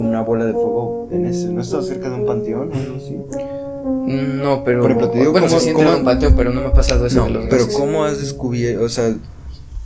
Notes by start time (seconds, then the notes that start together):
0.00 C#4
0.52 A#3
1.11 F3
1.68 F#3
2.15 G#3
2.73 C#3
3.30 C#4
3.83 C4
4.37 C#4
4.92 A#3
5.47 B3
6.01 C4
6.54 C#4
7.11 F#3
7.66 G#3
8.20 C#3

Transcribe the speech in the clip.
una bola de fuego en ese, ¿no está cerca de un panteón o algo así? No, pero. Por ejemplo, te digo bueno, cómo- siente cómo- en un panteón, pero no me ha pasado eso No, pero. ¿cómo has descubierto, o sea,